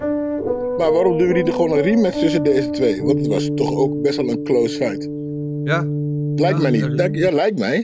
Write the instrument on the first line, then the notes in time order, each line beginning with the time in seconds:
tuba
0.00 D4
0.45 B3
0.85 A#3
1.29 B3
1.71 C#4
2.13 D4
3.00 D3